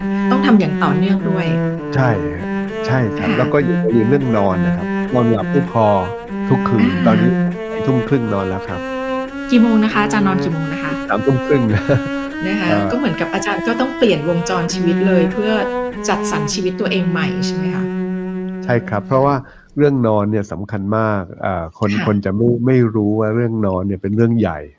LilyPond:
\new Staff \with { instrumentName = "cello" } { \time 4/4 \tempo 4 = 100 g4 fis4 e4 d4 | g8 a8 d4 f8 g8 a8 f8 | g8 a8 f8 ais4 g4 f8~ | f8 a4 ais4 c'4 cis'8~ |
cis'8 cis4 cis'4 c'4 cis'8~ | cis'8 dis'4 e'2 ais8~ | ais8 fis4 b4 gis4 fis8~ | fis1 | }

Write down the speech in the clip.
ต้องทำอย่างต่อเนื่องด้วยใช่ฮะใช่ครับ แล้วก็อย่าลืมเรื่องนอนนะครับ นอนหลับให้พอทุกคืนตอนนี้ผมสามทุ่มครึ่งนอนแล้วครับกี่โมงนะคะอาจารย์นอนกี่โมงนะคะสามทุ่มครึ่งนะคะก็เหมือนกับอาจารย์ก็ต้องเปลี่ยนวงจรชีวิตเลย เพื่อจัดสรรชีวิตตัวเองใหม่ใช่ไหมคะใช่ครับ เพราะว่าเรื่องนอนเนี่ยสำคัญมากอ่าคนคนจะไม่ไม่รู้ว่าเรื่องนอนเนี่ยเป็นเรื่องใหญ่